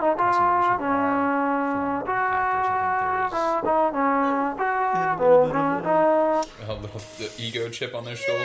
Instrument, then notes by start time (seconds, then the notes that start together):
trombone
0.00 D#4
0.17 F4
0.79 C#4
2.06 F#4
3.32 E4
3.65 D#4
3.92 C#4
4.58 F#4
5.18 B3
5.51 C#4
5.84 D#4